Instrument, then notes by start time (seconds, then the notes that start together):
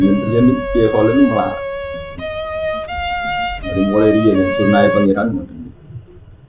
violin
0.00 C#5
2.18 D#5
2.87 F5
3.62 D#5
4.34 C#5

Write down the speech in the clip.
Dan ternyata kia hol itu melar. Dari mulai dia nih, sunai pangeran.